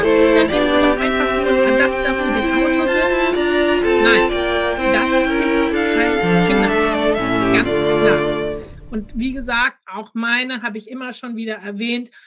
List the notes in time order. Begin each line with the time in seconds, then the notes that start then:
0.00 A3 E4 A4 C5
0.48 B3 D4 G4 D5
0.96 C4 E5
1.43 C5
1.92 G5
2.18 D4
2.40 E4 C5
2.86 F4 A5
3.10 E4
3.33 D4 D5 A#5
3.83 C4 A4 A5
4.28 A#3 D5 G5
4.77 C4 E4 C5
5.25 C#4 A#4
5.71 D4 A4 F5
6.22 F3 D4
6.47 G3
6.69 A3 E5
6.93 D5
7.14 A2 C#4 E5
7.39 G4
7.62 D3 A3 F4 D5